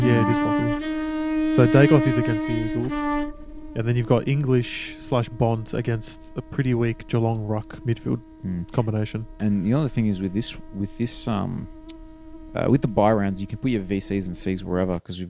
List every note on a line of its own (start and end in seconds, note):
0.00 0.80 D4
0.80 2.89 D#4
2.89 3.30 D4
3.30 14.97 D#4